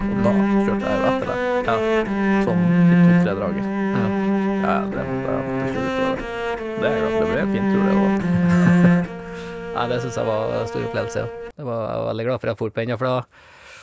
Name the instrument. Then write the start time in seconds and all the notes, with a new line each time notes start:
cello
0.00 G3
0.80 C4
1.25 B3
1.64 A3
2.06 G3
2.46 F3
3.27 G3
4.94 C3
5.74 C4
6.19 A#3
6.58 A3
7.37 G3
8.22 F3
9.04 A#3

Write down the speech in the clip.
Og Mm. da kjørte jeg jo etter det. Ja. Sånn i to-tre-draget. Ja. Ja, ja, det måtte jeg måtte kjøre utover det. Det er jeg glad for. Det ble en fin tur, det òg, da. Nei, det syns jeg var en stor opplevelse, ja. Det var, jeg var veldig glad for at jeg for på den, ja, for da